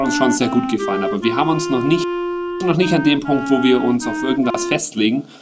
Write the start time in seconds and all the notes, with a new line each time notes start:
0.01 D4
0.39 C4
0.77 G4
1.20 F4
2.78 D#4
3.21 C#4
3.98 D#4
4.41 F4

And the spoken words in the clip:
uns schon sehr gut gefallen. Aber wir haben uns noch nicht, noch nicht an dem Punkt, wo wir uns auf irgendwas festlegen.